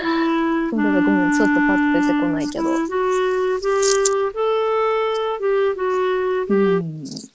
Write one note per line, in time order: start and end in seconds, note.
0.00 0.71 E4
0.74 2.53 D4
2.54 2.88 E4
2.88 3.59 F#4
3.60 4.32 G4
4.33 5.39 A4
5.39 5.75 G4
5.75 6.46 F#4
6.46 6.81 G4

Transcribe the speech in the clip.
そうだからごめんちょっとパッと出てこないけど。うん、